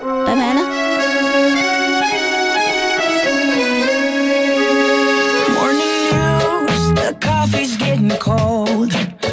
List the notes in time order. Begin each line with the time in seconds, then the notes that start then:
0.00 C4
0.44 C#4
2.07 D#4
4.56 G#4